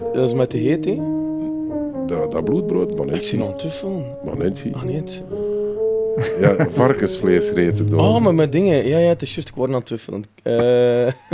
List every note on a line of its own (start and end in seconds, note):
0.00 0.48 A#3
0.50 0.97 D#3
0.97 1.69 D#4
1.70 1.92 D4
1.92 2.14 C4
2.14 2.38 A#3
2.41 3.35 G#3
3.35 4.31 C#4
4.33 4.81 C#3
4.82 5.30 F#3
5.30 5.75 G#3
5.75 6.71 A3
6.71 6.95 G#3
6.96 7.20 F#3
7.20 7.68 G#3
7.68 8.16 G#2
8.16 8.64 C#3